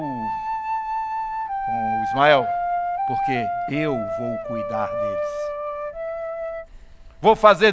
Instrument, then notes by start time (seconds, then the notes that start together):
flute
0.00 A5
1.47 G5
2.23 F5
2.97 G5
3.33 F5
3.72 E5
4.43 D5
5.91 E5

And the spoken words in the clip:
o, com o Ismael, porque eu vou cuidar deles. Vou fazer